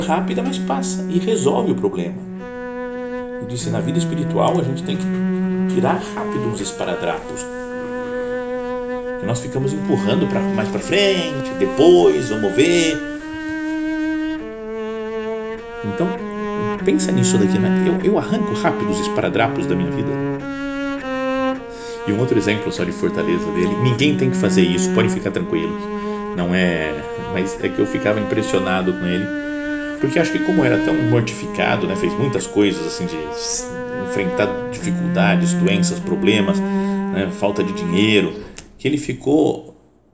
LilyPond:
\new Staff \with { instrumentName = "cello" } { \time 4/4 \tempo 4 = 50 fis2 b4 e4 | fis4 gis8 ais8 b2 | g4 c'4 d'4 dis'4 | a4 ais8 gis8 fis4 gis4 |
cis4 cis'8 c'8 ais4 gis4 | fis4 gis4 ais4 c'4 | d'4 dis'4 gis4 ais4 | b4 f4 g4 gis4 | }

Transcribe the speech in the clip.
rápida, mas passa e resolve o problema. E disse, na vida espiritual a gente tem que tirar rápido uns esparadrapos. Que nós ficamos empurrando pra, mais para frente, depois, vamos ver. Então, pensa nisso daqui. Né? Eu, eu arranco rápido os esparadrapos da minha vida. E um outro exemplo só de fortaleza dele, ninguém tem que fazer isso, podem ficar tranquilos. Não é, mas é que eu ficava impressionado com ele, porque acho que como era tão mortificado, né, fez muitas coisas assim de enfrentar dificuldades, doenças, problemas, né, falta de dinheiro, que ele ficou